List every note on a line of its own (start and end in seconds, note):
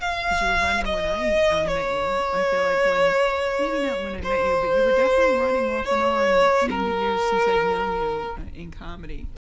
0.00 0.83 F5
0.85 1.67 D#5
1.67 4.17 C#5
4.23 5.85 C5
5.85 6.68 C#5
6.70 8.36 A#4